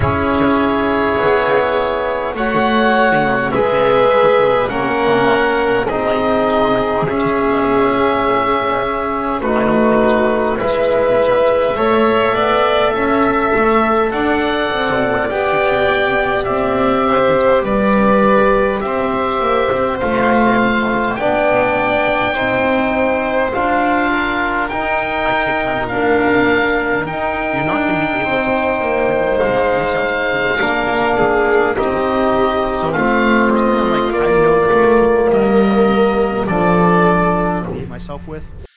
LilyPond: <<
  \new Staff \with { instrumentName = "oboe" } { \time 4/4 \tempo 4 = 51 cis''2 fis''4 e''4 | fis''4 dis''4 e''2 | b'4 e''2. | fis''4 g''4 e''4 d''4 |
e''4 f''4 g''2 | f''4 g''4 f''4 g''4~ | g''4 f''2 dis''4 | f''8 dis''8 d''4 dis''4 d''4 | }
  \new Staff \with { instrumentName = "violin" } { \time 4/4 gis'2 cis''4 b'4 | ais'4 gis'2. | fis'4 b'4 cis''8 d''8 e''4 | d''2~ d''8 c''8 b'4 |
c''2 d''4 c''4~ | c''8 ais'2.~ ais'8 | c''2 ais'8 gis'8 g'4 | f'2 ais'4 a'4 | }
  \new Staff \with { instrumentName = "trombone" } { \time 4/4 e'2 fis'4 gis'4 | cis'4 dis'4 cis'2 | dis'4 e'4 a'2~ | a'4 g'2.~ |
g'4 f'4 d'4 dis'4 | f'4 dis'4 ais4 dis'4~ | dis'2 d'4 dis'4 | c'4 ais2 d'4 | }
  \new Staff \with { instrumentName = "double bass" } { \time 4/4 cis'4 b4 a4 gis4 | ais4 c'4 cis'2 | a4 gis4 a8 b8 cis'8 a8 | d'8 c'8 b4 c'4 g4 |
c'8 ais16 c'16 a4 b4 c'4 | d'4 dis'4 d'4 dis'8 d'8 | c'8 ais8 gis4 ais4 c'4 | a4 ais8 a8 g4 f4 | }
>>